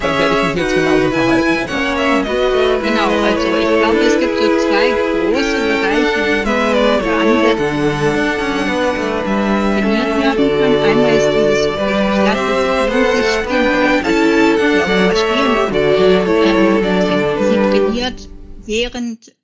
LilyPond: <<
  \new Staff \with { instrumentName = "violin" } { \time 4/4 \tempo 4 = 107 e''4 fis''4 gis''4 fis''8 e''8 | dis''4 e''8 dis''8 cis''4 b'4~ | b'4. g''4 fis''4 e''8 | d''8 cis''4 fis''2~ fis''8~ |
fis''8 e''2 d''4.~ | d''2 e''4 fis''4 | g''4 a''4 fis''4 e''4 | d''4 cis''4 d''4 b'4 | }
  \new Staff \with { instrumentName = "violin" } { \time 4/4 cis''4 b'2 cis''4 | b'2~ b'8 a'4 gis'8~ | gis'4. a'2 b'8~ | b'8 a'2. b'8~ |
b'4. a'2~ a'8~ | a'4 b'4 c''2 | b'4 a'4. d''8 cis''4 | a'2.~ a'8 g'8 | }
  \new Staff \with { instrumentName = "viola" } { \time 4/4 gis'4 fis'4 e'4 cis'4 | fis'4 e'2.~ | e'2~ e'8 d'4 b8~ | b8 e'4 d'2~ d'8~ |
d'4. cis'4 fis'4.~ | fis'4 g'2 a'4 | d'4 e'4 d'8 a'4 g'8 | fis'4 e'4 d'2 | }
  \new Staff \with { instrumentName = "cello" } { \time 4/4 cis'4 dis'4 e'4 ais4 | b8 a8 gis4 a4 d'8 e'8~ | e'4. cis'4 d'4 gis8~ | gis8 a4 d4 d'8 cis'8 b8 |
a8 g4 a4 d4.~ | d4 g4 c'4 b8 a8 | b4 cis'4 d'8 fis8 a4 | d8 fis8 a8 g8 fis8 d8 g4 | }
>>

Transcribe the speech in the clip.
dann werde ich mich jetzt genauso verhalten, oder? Mhm. Genau, also ich glaube, es gibt so zwei große Bereiche wie oder Ansätze, wie so eine KI trainiert werden kann. Einmal ist dieses wirklich, ich lasse sie gegen sich spielen oder ich lasse sie wie auch immer spielen und ähm, tra sie trainiert, während